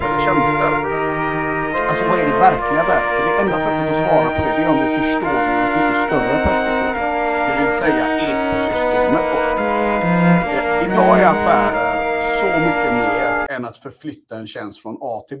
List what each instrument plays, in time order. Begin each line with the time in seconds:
0.00 cello D3, trombone F4, flute A#4, trumpet F5
0.83 trombone G4
0.89 cello D#3, trumpet D#5
1.72 cello A3, trombone F4, flute C5
2.58 cello A#3, flute A#4, trumpet D5
3.47 cello D#3, trombone D#4, trumpet G5
4.36 cello D#4
5.22 cello D4, trombone F4, trumpet F5
6.07 cello C4, trombone D#4, trumpet F#5
6.94 cello A#3, trombone D4, trumpet F5
7.82 cello D#4, trombone D#4, trumpet F#5
8.25 cello C#4
8.71 cello B3, flute B4
9.13 cello A#3
9.57 cello G#3, trumpet F5
10.02 cello F3
10.41 cello A#3, trombone D4, flute A#4
10.86 cello F#3, trombone D#4, trumpet F#5
11.30 cello G#3
11.72 cello A#3, trumpet F5
12.60 trombone D4
13.04 flute G#4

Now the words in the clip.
eller tjänster. Alltså vad är det verkliga värdet? Och det enda sättet att svara på det, det är om vi förstår det ur ett mycket större perspektiv. Det vill säga ekosystemet. Då, då. Eh, idag är affärer så mycket mer än att förflytta en tjänst från A till